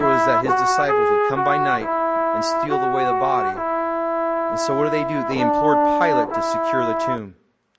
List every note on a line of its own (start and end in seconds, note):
0.00 0.44 E4
0.47 0.88 F#4
0.88 1.32 G#4
1.35 1.80 F#4
1.80 2.69 E4
2.69 3.56 F#4
3.56 5.35 E4
5.38 6.27 D4
6.30 7.18 E4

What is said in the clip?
was that his disciples would come by night and steal away the body. And so what do they do? They implored Pilate to secure the tomb.